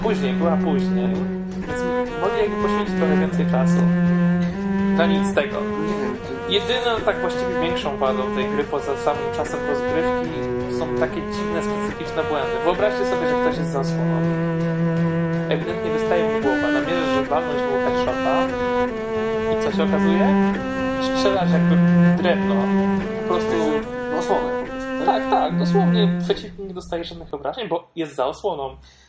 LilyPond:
\new Staff \with { instrumentName = "cello" } { \time 4/4 \tempo 4 = 73 fis2 b8 ais8 gis8 fis8 | f4. g4 gis4 ais8~ | ais8 b4 gis4 ais4 b8~ | b8 b,4 gis4 ais4 b8~ |
b8 e2~ e8 a4 | d'8 c'8 b4 c'8 b8 a4 | g4 c'4 f4 g4 | a4 b4 c'4 f4 | }